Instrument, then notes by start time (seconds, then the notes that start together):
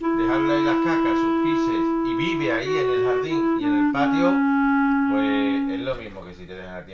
clarinet
0.00 E4
2.62 F#4
3.27 E4
3.60 D4
3.92 C#4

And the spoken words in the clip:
dejarle ahí las cacas, sus pises y vive ahí en el jardín y en el patio, pues es lo mismo que si te dejan a ti